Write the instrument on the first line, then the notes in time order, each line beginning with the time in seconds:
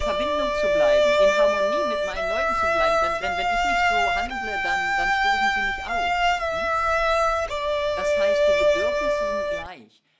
violin
0.00 D5
2.15 E5
3.21 F5
4.29 G5
5.87 F5
6.40 E5
7.49 D5